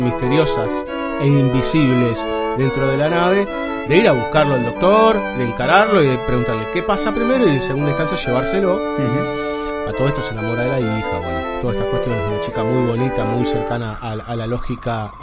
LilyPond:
<<
  \new Staff \with { instrumentName = "violin" } { \time 4/4 \tempo 4 = 139 b'2 cis''4 dis''4 | e''4 cis''4 fis''4 d''4 | e''4 fis''4 a''4 g''4~ | g''4 fis''4 e''2 |
fis''8 g''8 a''4 g''2 | fis''2. e''8 fis''8 | g''4 f''4 e''4 d''4 | e''8 d''8 c''4 b'4 a'4 | }
  \new Staff \with { instrumentName = "flute" } { \time 4/4 gis'8 a'8 b'4. ais'8 b'4~ | b'4 a'4 cis''4 b'4~ | b'8 a'2~ a'8 b'4~ | b'4 d''4 cis''2 |
d''4. cis''8 d''4 e''4 | d''2. c''4 | b'4 a'4 g'8 a'8 b'4~ | b'4 a'4 g'2 | }
  \new Staff \with { instrumentName = "horn" } { \time 4/4 e'8 fis'8 gis'8 fis'8 e'4 fis'4 | e'2 cis'4 fis'4 | e'4 d'2.~ | d'4 a'2.~ |
a'8 g'8 fis'4 e'8 d'8 a'4~ | a'1 | e'8 d'8 c'8 d'8 e'8 f'8 g'4 | gis'4 e'4 d'2 | }
  \new Staff \with { instrumentName = "bassoon" } { \time 4/4 e4 e'8 d'8 cis'4 b8 a8 | gis4 a4 ais4 b4 | cis'4 d'4 fis4 g4~ | g4 fis8 g8 a2 |
d'4 fis4 b4 cis'4 | d'2. dis'4 | e'4 a8 b8 c'4 g8 f8 | e4 a4 b8 c'8 d'4 | }
>>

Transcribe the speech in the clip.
misteriosas e invisibles dentro de la nave, de ir a buscarlo al doctor, de encararlo y de preguntarle qué pasa primero y en segunda instancia llevárselo. A todo esto se enamora de la hija, bueno, todas estas cuestiones, una chica muy bonita, muy cercana a, a la lógica